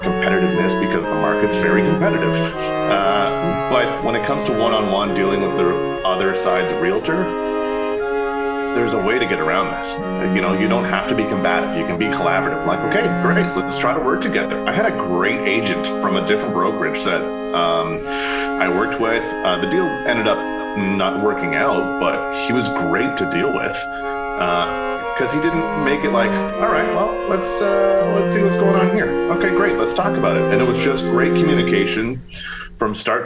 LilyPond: <<
  \new Staff \with { instrumentName = "clarinet" } { \time 4/4 \tempo 4 = 60 cis''4 c''4 cis''8 dis''8 e''4 | dis''4 cis''2 dis''4 | f''2 dis''2 | f''2 dis''2~ |
dis''2 f''4 gis''4~ | gis''4 f''2.~ | f''2 dis''4 cis''4 | c''4 ais'4 c''8. ais'16 gis'4 | }
  \new Staff \with { instrumentName = "viola" } { \time 4/4 a'4 gis'4. c''8 cis''4 | c''4 gis'4 ais'4 gis'4~ | gis'4 ais'2 gis'4~ | gis'1~ |
gis'1~ | gis'1 | cis''2~ cis''8 c''4 ais'8~ | ais'8 a'8 f'4 g'4 f'4 | }
  \new Staff \with { instrumentName = "saxophone" } { \time 4/4 fis'8 e'8 dis'4 e'8 fis'8 gis'4~ | gis'8 fis'8 f'4 fis'4 dis'4 | cis'2. c'4 | cis'2 c'2~ |
c'2 cis'4 dis'8 cis'8 | dis'4 cis'2. | gis'4 ais'4. f'4.~ | f'4 cis'4 c'2 | }
  \new Staff \with { instrumentName = "cello" } { \time 4/4 fis4 gis8 fis8 e8 dis8 cis4 | gis4 cis4 ais4 c'4 | cis'4 ais4 fis4 gis4 | cis8 dis8 f8 cis8 gis2~ |
gis2 cis'4 c'4~ | c'4 cis'2.~ | cis'8 c'8 ais8 gis8 g8 a8 ais4 | f4 ais4 e4 f4 | }
>>